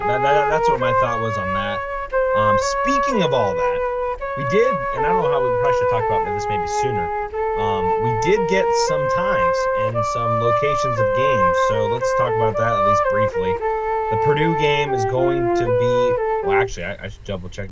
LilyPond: \new Staff \with { instrumentName = "flute" } { \time 4/4 \tempo 4 = 115 gis'4 ais'8 c''8 cis''2 | c''4 cis''4 b'2 | cis''4. a'8 b'4. a'8 | gis'2 a'2 |
ais'4 c''2 d''4~ | d''4 c''4. ais'8 c''8 a'8 | d''4 c''8 ais'8 a'2~ | a'8 g'8 f'4 b'4 a'8 g'8 | }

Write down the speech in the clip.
That, that that's what my thought was on that. Um, speaking of all that, we did, and I don't know how we probably should have talked about this maybe sooner. Um, we did get some times and some locations of games. So let's talk about that at least briefly. The Purdue game is going to be. Well, actually, I, I should double check.